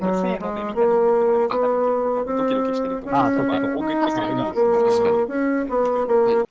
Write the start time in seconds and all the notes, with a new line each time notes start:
0.00 F#3
0.39 G#3
0.75 A#3
1.49 B3
2.25 C4
3.05 C#4
3.78 D#4
4.55 A#3
5.27 C#4
5.69 B3
6.07 A#3